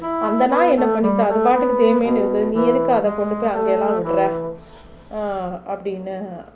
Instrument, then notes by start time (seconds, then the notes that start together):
bassoon
0.00 E4
0.48 B3
0.76 A3
1.02 G3
1.28 A3
1.51 B3
2.02 B2
2.53 E3
3.02 G#3
3.52 A3
4.02 E3